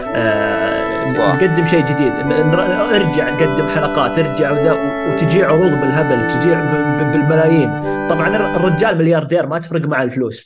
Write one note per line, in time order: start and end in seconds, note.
0.00 1.12 C#4
0.00 1.13 E4
0.00 2.25 A4
0.00 1.11 E5
1.12 2.23 D4
1.12 4.46 D4
1.12 3.36 F#5
2.25 3.36 B3
2.25 4.47 B4
3.36 4.47 G3
3.36 5.59 E5
4.48 5.04 A3
4.48 5.58 C#4
4.48 7.81 A4
5.04 5.59 G3
5.58 6.14 F#3
5.58 8.91 D4
5.58 7.82 F#5
6.16 6.71 E3
6.71 7.81 D3
7.81 8.91 G3
7.81 8.91 B4
7.81 8.91 G5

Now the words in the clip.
آه... صح. نقدم شيء جديد. ارجع قدم حلقات ارجع وذا وتجي عروض بالهبل تجي ب... بالملايين. طبعا الر- الرجال ملياردير ما تفرق مع الفلوس.